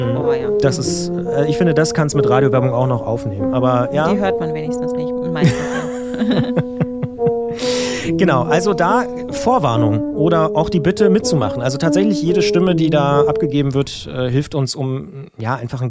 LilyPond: \new Staff \with { instrumentName = "tuba" } { \time 4/4 \tempo 4 = 142 c'8 ais8 gis8 fis8 f4 ais4~ | ais4 gis4 cis'2 | c'4 cis'8 b8 ais4 b4~ | b1~ |
b4 ais4 b4 e4 | ais4 b4 cis'4 d'4 | gis2 a8 b8 cis'4 | d'4 gis4 e4 a4 | }